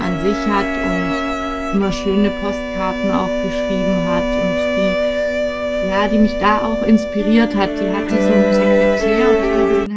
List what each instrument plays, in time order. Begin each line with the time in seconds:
0.00 cello A#3, viola C#4, violin F#4 E5
1.81 cello B3, viola B3, violin D5
7.18 viola D4
7.61 cello A3
8.08 cello G3, violin B4 E5
8.97 cello A3, viola C#4, violin A4
9.41 violin G4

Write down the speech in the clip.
an sich hat und immer schöne Postkarten auch geschrieben hat und die ja, die mich da auch inspiriert hat. Die hatte so einen Sekretär oder ich glaube, den